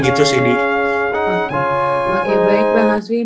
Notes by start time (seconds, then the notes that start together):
0.00 C#4 G#4 F5
1.13 D#4 F#5
1.49 C#3 F4 C#5 G#5
2.07 F#3
2.23 G#3 D#4 C5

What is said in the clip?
gitu sih di. Oke. Oke, baik Bang Haswi,